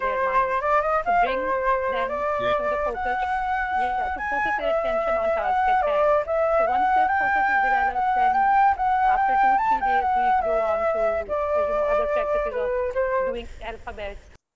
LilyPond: \new Staff \with { instrumentName = "flute" } { \time 4/4 \tempo 4 = 144 c''4. d''8 dis''8 f''8 c''4~ | c''4 d''2 fis''4~ | fis''2 gis''4 e''4~ | e''4 fis''4 d''4 e''4 |
fis''4 g''2 fis''4 | g''4 fis''4 g''4 a''8 g''8 | fis''4 e''2 d''4~ | d''2 b'4 c''4 | }